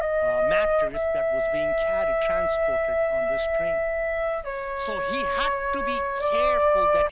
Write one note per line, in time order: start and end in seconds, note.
0.00 0.88 D#5
0.92 4.44 E5
4.44 6.20 C#5
6.20 7.08 D5